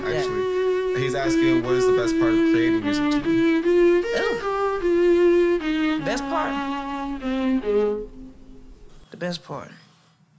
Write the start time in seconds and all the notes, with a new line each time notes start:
0.00 F#4
1.23 E4
1.64 F#4
2.03 E4
2.82 D4
3.24 E4
3.63 F4
4.03 A#4
4.40 G4
4.80 F4
5.59 D#4
5.99 C#4
7.21 C4
7.62 G#3